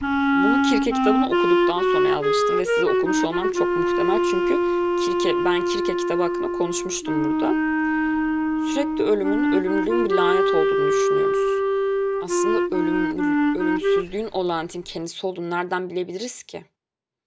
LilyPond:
\new Staff \with { instrumentName = "clarinet" } { \time 4/4 \tempo 4 = 137 cis'2 c'4 f'4 | fis'4 gis'4 ais'8 fis'8 dis'8 f'16 fis'16 | f'1~ | f'1 |
dis'1~ | dis'4 d'4 dis'8 f'8 g'4~ | g'1 | f'4 dis'4 d'4 dis'8 g'8 | }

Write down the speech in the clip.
Bunu Kirke kitabını okuduktan sonra yazmıştım ve size okumuş olmam çok muhtemel. Çünkü Kirke, ben Kirke kitabı hakkında konuşmuştum burada. Sürekli ölümün, ölümlülüğün bir lanet olduğunu düşünüyoruz. Aslında ölüm, ölümsüzlüğün o lanetin kendisi olduğunu nereden bilebiliriz ki?